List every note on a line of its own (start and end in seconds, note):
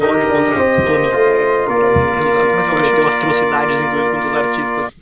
0.00 0.28 D#4
0.00 1.12 G4
0.00 0.55 A#4
0.00 1.68 D#5
0.28 0.56 D4
0.56 0.85 C4
0.56 1.66 C5
0.86 1.14 A#3
1.12 1.67 A3
1.12 4.89 F4
1.66 4.89 A#3
1.66 4.89 A#4
1.66 4.89 D5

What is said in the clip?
ódio contra a cúpula militar do Brasil. que- Exato, que mas eu acho que- atrocidades, inclusive contra os artistas.